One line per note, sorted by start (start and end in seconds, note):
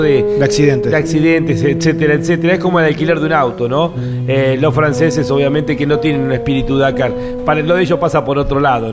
0.00 0.97 G#3
0.99 2.96 E3
2.96 3.94 F#3
3.94 4.89 B2
4.89 5.87 B3
5.91 6.89 A#3
6.90 7.86 B3
7.86 8.84 C#4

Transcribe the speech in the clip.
de, de accidentes. De accidentes, etcétera, etcétera. Es como el alquiler de un auto, ¿no? Eh, los franceses, obviamente, que no tienen una espíritu Dakar. Para lo de ellos pasa por otro lado,